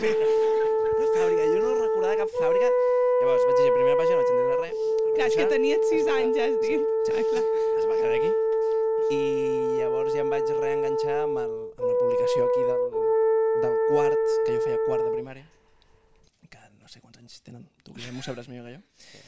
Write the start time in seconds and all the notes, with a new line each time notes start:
0.00 A4
2.33 B4
4.68 A4
11.79 B4
12.91 A4